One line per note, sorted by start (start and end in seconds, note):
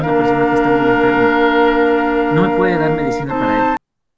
0.00 3.28 A#3
0.00 3.27 D4
0.00 3.27 A#4
0.00 3.25 F5
3.27 3.77 C4
3.27 3.77 D#4
3.27 3.77 C5
3.27 3.77 A5